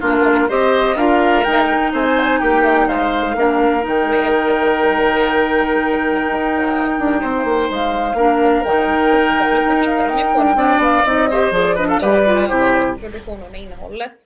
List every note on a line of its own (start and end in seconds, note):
0.00 0.49 A#3
0.00 0.48 D4
0.00 0.48 F4
0.00 0.49 A#4
0.48 0.95 C4
0.48 0.96 G4
0.48 0.96 C5
0.48 0.97 D#5
0.95 1.43 D4
0.95 1.45 F4
0.95 1.92 A#4
0.95 1.43 F5
1.43 1.93 D#4
1.43 3.37 D#4
1.43 1.91 G5
1.92 2.41 C4
1.92 2.40 C5
1.92 2.40 G#5
2.40 2.89 A#3
2.40 2.87 G4
2.40 2.88 G5
2.87 3.35 G#3
2.87 3.35 C5
2.87 3.84 F5
3.35 3.83 A#3
3.35 3.81 D4
3.35 7.20 A#4
3.81 6.26 D#3
3.81 8.12 D#4
3.88 7.72 G5
6.27 6.99 D#4
6.99 7.22 D4
7.20 7.44 C4
7.20 8.16 C5
7.44 7.68 A#3
7.70 8.13 G#3
7.70 8.63 F5
8.13 8.61 A#3
8.13 8.65 D4
8.13 10.56 A#4
8.63 9.62 D#3
8.63 10.55 D#4
8.63 9.83 G5
9.64 10.35 D#4
9.85 10.08 F5
10.08 10.80 G5
10.35 10.55 D4
10.55 10.78 C4
10.55 11.03 D4
10.55 11.29 D5
10.78 11.02 B3
10.78 11.04 F5
11.04 11.51 C4
11.04 11.28 D#4
11.04 11.52 D#5
11.29 11.52 G4
11.29 11.75 C5
11.51 11.99 F3
11.51 11.76 G#4
11.51 11.77 D5
11.75 12.02 D4
11.75 11.87 B4
11.75 11.88 D#5
11.88 12.00 A4
11.88 12.00 F5
12.00 12.49 G3
12.00 12.26 G4
12.00 12.48 B4
12.00 12.47 D5
12.26 12.48 F4
12.47 12.97 C3
12.47 12.96 E4
12.47 12.96 G4
12.47 12.95 C5